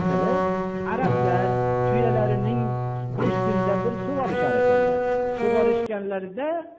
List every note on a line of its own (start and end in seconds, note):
0.00 1.06 F#3
1.06 3.20 B2
3.23 4.30 F#3
4.30 5.37 B3
5.37 5.86 A#3